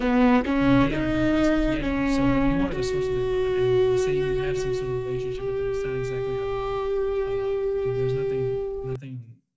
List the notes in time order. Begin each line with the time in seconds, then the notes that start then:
0.00 B3
0.45 C#4
0.90 D#4
1.80 C#4
2.72 F#4
5.37 G4